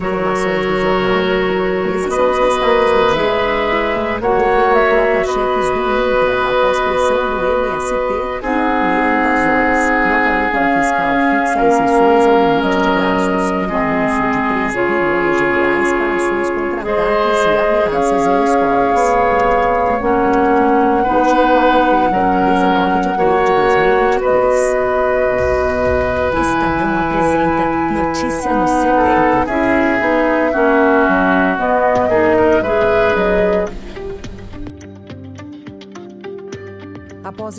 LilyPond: <<
  \new Staff \with { instrumentName = "flute" } { \time 4/4 \tempo 4 = 57 cis''2 dis''4 e''4 | fis''8 e''8 dis''2. | fis''2 f''2 | dis''2 cis''2 |
dis''4 f''2 fis''4~ | fis''2. dis''4~ | dis''4 gis''2 fis''4 | e''2 dis''4 e''8 dis''8 | }
  \new Staff \with { instrumentName = "oboe" } { \time 4/4 ais'2 b'2 | cis''4 b'2. | gis'2. ais'4~ | ais'4 gis'2. |
c''4 cis''2. | b'4 ais'4 cis''4 b'4~ | b'2.~ b'8 a'8 | gis'4 fis'4. gis'16 ais'16 b'4 | }
  \new Staff \with { instrumentName = "clarinet" } { \time 4/4 fis'2. gis'4 | fis'1 | dis'2 cis'2~ | cis'4 c'4 f'2 |
gis'2. cis'4 | dis'4 cis'4 fis'2~ | fis'4 e'2 dis'4 | e'8 dis'8 cis'4 b8 dis'8 gis'4 | }
  \new Staff \with { instrumentName = "bassoon" } { \time 4/4 fis2 b8 ais8 gis4 | ais4 b2. | c'2 cis'4 ais4 | fis4 gis4 cis2 |
gis4 cis'4 b4 ais4 | b4 fis4 ais4 b4 | b,4 e2 b4 | cis'8 b8 ais8 fis8 b8 ais8 gis8 fis8 | }
>>